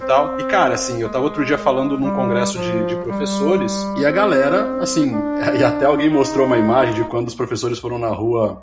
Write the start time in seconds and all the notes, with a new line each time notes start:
0.00 C4
1.03 G#3
2.02 G3
2.54 F3
3.08 G3
4.05 C4
5.10 D4
6.09 D#4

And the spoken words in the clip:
tal. E, cara, assim, eu tava outro dia falando num congresso de, de professores e a galera, assim, e até alguém mostrou uma imagem de quando os professores foram na rua